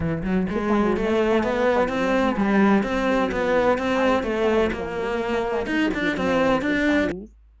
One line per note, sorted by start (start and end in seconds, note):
0.00 0.22 E3
0.23 0.46 F#3
0.49 0.96 G#3
0.96 1.43 A3
1.43 1.88 B3
1.88 2.35 C4
2.36 2.83 G3
2.83 3.30 C4
3.31 3.78 B3
3.78 4.23 C4
4.23 4.70 A3
4.72 5.66 A#3
5.66 5.89 D#4
5.94 6.16 D4
6.16 6.61 C4
6.61 7.08 D4